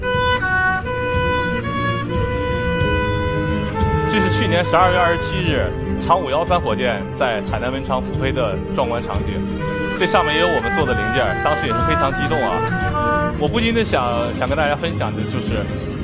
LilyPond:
\new Staff \with { instrumentName = "oboe" } { \time 4/4 \tempo 4 = 144 b'4 fis'4 b'2 | cis''4 b'2.~ | b'4 a'2 b'4~ | b'4 a'2.~ |
a'1~ | a'2. b'4 | a'4. g'8 fis'4 g'4 | e'4 fis'8 g'8 a'8 fis'8 d'4 | }